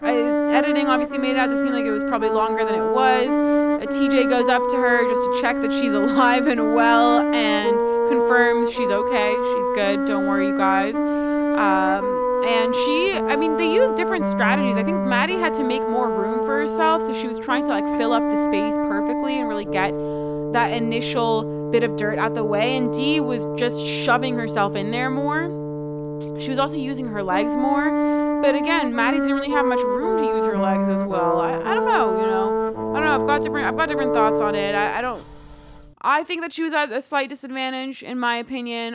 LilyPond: \new Staff \with { instrumentName = "bassoon" } { \time 4/4 \tempo 4 = 55 d'4 cis'4 a4 d'8 cis'8 | b4 cis'4 d'4 ais4 | b4 cis'4 d'4 b4 | a4 g4 a2 |
d'2 d2~ | d1~ | d4 d'4. cis'8 b8 a8 | g8 e8 a4 a,4 d4 | }